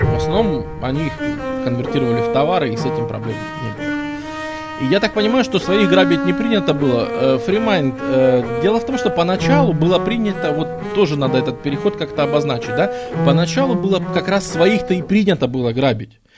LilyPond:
\new Staff \with { instrumentName = "double bass" } { \time 4/4 \tempo 4 = 128 dis2 dis'8 d'8 c'4 | ais2 dis4 dis'4 | d'4 dis'2 c'4 | cis'2~ cis'8 c'8 ais4 |
c'4 cis'8 b8 ais4 b4 | e4 fis4 b4 gis4 | dis4 gis4 ais4 b4 | e4 f4 fis4 b4 | }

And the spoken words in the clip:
В основном они их конвертировали в товары, и с этим проблем не было. И я так понимаю, что своих грабить не принято было. Freemind, дело в том, что поначалу было принято, вот тоже надо этот переход как-то обозначить, да, поначалу было как раз своих-то и принято было грабить.